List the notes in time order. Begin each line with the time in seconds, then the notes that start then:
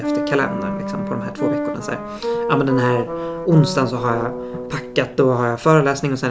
0.00 D4
0.40 G3
1.36 D4
1.77 G#3
2.21 A#3
2.68 B3
3.05 E3
3.49 F#3
3.91 B2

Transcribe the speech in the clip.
efter kalendern liksom, på de här två veckorna. Så här. Ja men den här onsdagen så har jag packat, då har jag föreläsning och sen